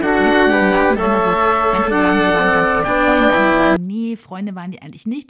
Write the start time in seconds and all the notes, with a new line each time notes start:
0.00 D4 F#4 A4 F#5
0.49 G4 B4
0.94 A3 A4 C#5 E5
1.88 D4 D5 F#5
2.37 C4
2.83 B3 D4 G5
3.31 E4